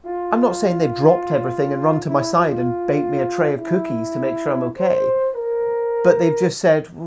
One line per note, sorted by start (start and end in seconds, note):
0.04 2.07 F4
2.07 2.36 E4
2.39 3.56 F4
3.56 4.75 E4
4.76 5.34 C5
5.34 6.53 A#4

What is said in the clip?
I'm not saying they've dropped everything and run to my side and baked me a tray of cookies to make sure I'm okay, but they've just said,